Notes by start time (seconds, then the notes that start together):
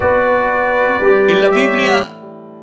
0.00 B3 F#4 B4 D5
1.00 G3 G4
1.51 C#5 E5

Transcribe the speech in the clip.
En la Biblia